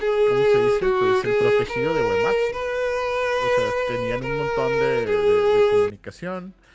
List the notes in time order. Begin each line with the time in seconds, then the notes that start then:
0.00 G#4
0.81 F#4
1.24 G#4
1.68 A#4
2.52 B4
4.22 A#4
5.06 G#4